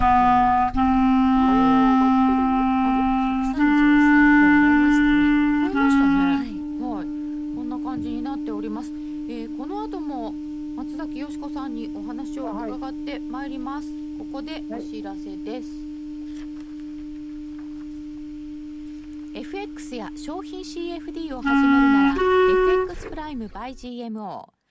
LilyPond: \new Staff \with { instrumentName = "clarinet" } { \time 4/4 \tempo 4 = 84 b4 c'2.~ | c'4 d'2. | cis'4 d'2.~ | d'1~ |
d'1~ | d'1~ | d'1~ | d'2 cis'4 fis'4 | }